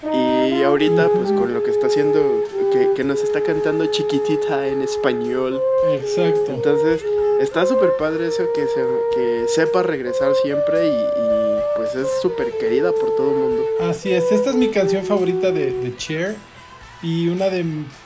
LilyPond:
\new Staff \with { instrumentName = "horn" } { \time 4/4 \tempo 4 = 120 dis'4 f'8 gis'4 g'8 gis'4~ | gis'4 g'4 gis'2~ | gis'2. c''4 | gis'4 ais'4 gis'4 c''4 |
ais'1 | c''4 d''2. | c''8 ais'8 a'2. | b'4 a'8 g'8 fis'2 | }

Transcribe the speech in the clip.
Y ahorita pues con lo que está haciendo, que, que nos está cantando chiquitita en español. Exacto. Entonces, está súper padre eso que, se, que sepa regresar siempre y, y, pues es súper querida por todo el mundo. Así es, esta es mi canción favorita de, de Cher y una de